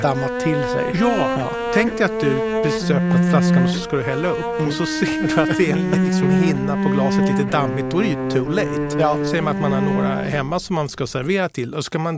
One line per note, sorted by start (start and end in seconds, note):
0.00 0.94 B3
0.96 1.40 C4
1.40 1.87 A#3
1.89 2.80 A3
2.80 3.74 F3
3.76 4.69 A#3
4.69 5.62 D#4
5.65 6.54 F#3
6.54 7.48 G3
7.51 8.44 C3
8.44 9.38 D3
9.38 10.32 G3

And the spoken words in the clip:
Dammat till sig. Ja, Ja. tänk dig att du precis öppnat flaskan och så ska du hälla upp Mm. och så ser du att det är en liksom hinna på glaset lite dammigt. Då är det ju too late. Ja. Säger man att man har några hemma som man ska servera till och ska man